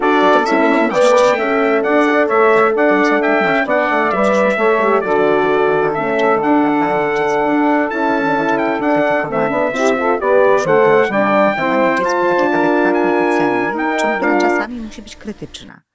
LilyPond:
<<
  \new Staff \with { instrumentName = "trumpet" } { \time 4/4 \tempo 4 = 131 d''4 e''4 g''2 | fis''4 e''4 fis''4 g''4 | fis''4 e''2 d''4~ | d''4 e''4 fis''2~ |
fis''4~ fis''16 a''4. g''8 fis''8.~ | fis''16 e''2 d''4 fis''8.~ | fis''16 g''2 a''4.~ a''16~ | a''16 gis''4.~ gis''16 g''4 f''4 | }
  \new Staff \with { instrumentName = "saxophone" } { \time 4/4 a'2 d''4 e''4 | d''4 cis''4 d''4 e''4 | d''2 cis''4 a'4~ | a'1~ |
a'1~ | a'4~ a'16 g'8 a'8 b'4 c''8.~ | c''16 d''4 c''2 ais'8.~ | ais'1 | }
  \new Staff \with { instrumentName = "horn" } { \time 4/4 fis'4 e'4 b'4 a'4~ | a'1 | d'4 b'4 a'8 g'8 fis'4~ | fis'4 cis'4 d'2~ |
d'4~ d'16 e'8. d'16 e'4 d'8.~ | d'16 c'8 d'8 e'8 f'8 g'4 a'8.~ | a'16 d'4 e'4 f'4.~ f'16~ | f'2 dis'4 f'4 | }
  \new Staff \with { instrumentName = "bassoon" } { \time 4/4 d'4 cis'4 b4 cis'4 | d'4 a4 d'4. cis'8 | b8 a8 g4 a4 d4~ | d4 a4 d'4 d4~ |
d16 d'4 cis'2 d'8.~ | d'16 a8 b8 c'4 b4 a8.~ | a16 g4 c'4 f'8. d'4~ | d'2 dis'4 d'4 | }
>>